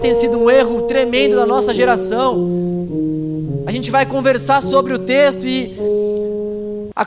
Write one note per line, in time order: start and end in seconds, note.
0.00 1.13 A#3
1.13 1.71 G#3
1.74 2.30 F#3
2.30 2.88 F3
2.88 3.46 D#3
3.46 4.61 C#3
4.62 5.76 F#3
5.76 6.92 G#3